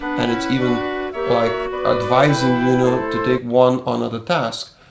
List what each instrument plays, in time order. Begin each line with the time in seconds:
0.00 bassoon B3, clarinet D4, oboe B4, flute F#5
0.25 bassoon C#4, clarinet E4
0.56 bassoon D4, clarinet F#4
1.11 bassoon A#3, clarinet G4, oboe C#5, flute E5
1.42 clarinet F#4
1.70 bassoon B3, oboe B4, flute D5
2.24 bassoon E3, clarinet E4, flute G5
2.82 bassoon A3, oboe A4, flute C5